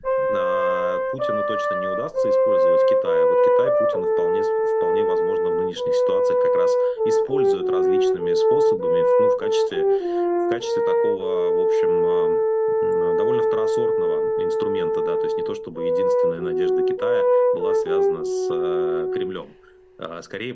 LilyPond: \new Staff \with { instrumentName = "horn" } { \time 4/4 \tempo 4 = 99 c''2 d''4. c''8~ | c''4 b'4 d''8 a'4.~ | a'4. b'2 a'8 | g'8 fis'4 a'4 b'4 a'8 |
g'8 f'4 ais'4 a'4.~ | a'1~ | a'2 b'4 fis'4 | b'4 a'8 g'8 fis'2 | }